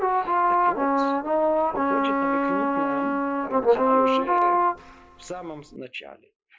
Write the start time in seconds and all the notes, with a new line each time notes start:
0.00 F#4
0.26 F4
0.75 C#4
1.24 D#4
1.76 C#4
3.50 C4
3.63 A#3
3.76 C4
4.26 F4